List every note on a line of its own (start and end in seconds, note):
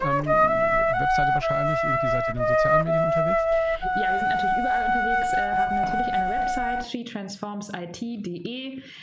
0.00 0.23 C#5
0.26 0.47 D#5
0.47 0.93 E5
0.93 1.40 F#5
1.40 2.35 E5
2.35 2.83 D#5
2.84 3.79 E5
3.79 6.85 F#5